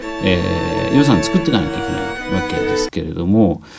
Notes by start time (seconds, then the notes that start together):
0.00 A3 E4 C#5 A5
1.46 A#3 F#5
2.16 B3 D#4 B4
2.53 A4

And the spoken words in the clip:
えー、予算作っていかなきゃいけないわけですけれども、